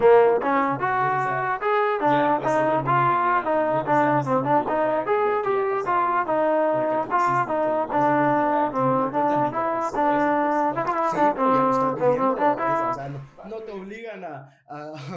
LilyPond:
\new Staff \with { instrumentName = "trombone" } { \time 4/4 \tempo 4 = 148 ais4 cis'4 fis'2 | gis'4 d'4 dis'4 f'4~ | f'8 dis'4 d'4 c'8 d'8 dis'8~ | dis'8 gis'4 g'4 f'4 dis'8~ |
dis'4. f'4 dis'4 d'8~ | d'4. c'4 d'4 e'8~ | e'8 d'2 e'16 f'16 e'8 d'8 | c'4. b8 c'8 d'8 e'4 | }